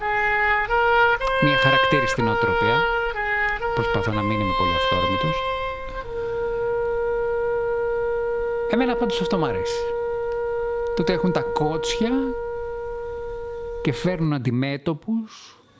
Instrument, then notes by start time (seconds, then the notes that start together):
oboe
0.00 G#4
0.68 A#4
1.20 C5
2.18 A#4
3.14 G#4
3.60 A#4
4.12 C5
6.04 A#4